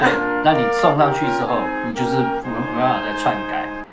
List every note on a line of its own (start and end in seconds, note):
0.00 0.49 A#2
0.00 0.48 D4
0.00 0.46 F4
0.00 0.49 A#4
0.46 0.94 A#3
0.46 0.96 A#4
0.46 0.94 D5
0.46 0.97 F5
0.94 1.18 D#4
0.94 1.19 G4
0.94 1.47 A#4
0.94 1.43 G5
1.19 1.45 C#4
1.19 1.43 F4
1.43 1.93 C4
1.43 1.93 D#4
1.43 1.94 G#4
1.43 1.91 G#5
1.93 2.41 A#3
1.93 2.41 C#4
1.93 2.42 A#4
1.93 2.41 G5
2.41 3.84 G#3
2.41 3.84 D#4
2.41 3.84 C5
2.41 3.84 G#5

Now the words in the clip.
对，那你送上去之后，你就是没没办法再篡改，